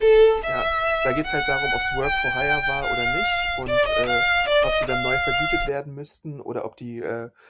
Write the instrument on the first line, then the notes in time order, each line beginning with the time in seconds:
violin
0.00 A4
0.43 E5
1.23 F#5
2.02 G5
2.82 F5
3.67 D5
3.85 D#5
4.06 F5
4.46 D5
4.64 D#5
4.87 F5